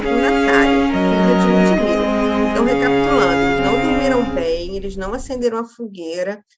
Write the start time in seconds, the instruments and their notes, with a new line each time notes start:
0.00 viola C#4, cello C#4, violin G#4 F5
0.88 cello F#3, violin A#4 D#5
1.78 cello G#3, viola C4, violin G#4
2.65 cello C#3, viola C#4, violin F5
3.55 viola C4